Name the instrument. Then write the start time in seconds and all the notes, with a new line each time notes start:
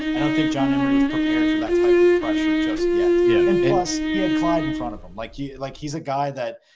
viola
0.00 D#4
0.56 C#4
1.09 D#4
1.68 F4
2.21 D#4
2.78 F4
3.85 D#4